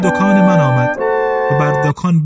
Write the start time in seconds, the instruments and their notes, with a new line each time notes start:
0.00 tuba B3, trombone D4, horn D5, trumpet G5
0.95 tuba A3, trombone F#4, horn C5, trumpet A5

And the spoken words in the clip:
دکان من آمد و بر دکان